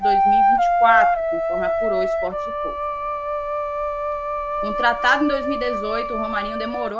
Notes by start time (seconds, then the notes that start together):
0.00 G5
0.58 F5
1.15 E5
2.30 D5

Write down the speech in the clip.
2024, conforme apurou o Esportes do Povo. Contratado em 2018, o Romarinho demorou